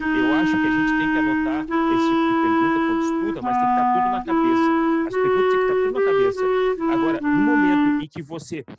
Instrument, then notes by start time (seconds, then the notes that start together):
clarinet
0.00 D#4
1.68 E4
3.40 B3
4.25 E4
5.09 F#4
5.92 G4
6.33 F#4
6.76 E4
7.19 D4